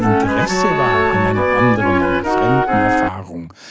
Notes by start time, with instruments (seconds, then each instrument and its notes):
0.00 bassoon A3, clarinet C#4, oboe A4, flute F#5
0.23 bassoon G#3, oboe B4, flute G#5
0.45 bassoon F#3, clarinet F#4, oboe C#5, flute A5
0.68 bassoon G#3
0.91 bassoon A3
1.11 bassoon F#3
1.34 bassoon B3, oboe D5, flute G#5
1.76 bassoon C#4, clarinet F4, oboe C#5
2.01 oboe B4
2.22 bassoon D#4, clarinet F#4, oboe A#4, flute F#5
2.66 bassoon C4, clarinet D#4, oboe G#4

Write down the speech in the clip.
Interesse war an einer anderen, einer fremden Erfahrung.